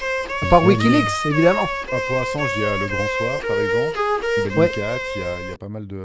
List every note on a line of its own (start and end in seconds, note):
0.00 0.26 C5
0.28 0.79 C#5
0.79 1.31 D#5
1.31 1.83 C#5
1.87 2.38 C5
2.38 2.88 C#5
2.88 3.41 C5
3.42 3.94 A#4
3.94 4.20 G#4
4.22 4.48 A#4
4.49 5.54 C5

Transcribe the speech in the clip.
À part Wikileaks, évidemment. Ah, pour Assange, il y a Le Grand Soir, par exemple. Bellingcat, il y, a, y, a, pas mal de.